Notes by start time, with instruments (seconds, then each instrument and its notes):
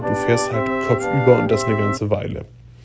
0.00 tuba B3, trombone D4, horn G4, trumpet D5
0.52 tuba C4, trombone C4, trumpet E5
0.99 tuba B3, trombone D4, trumpet F5
1.49 tuba C4, trombone C4, trumpet E5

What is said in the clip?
Du fährst halt kopfüber und das eine ganze Weile.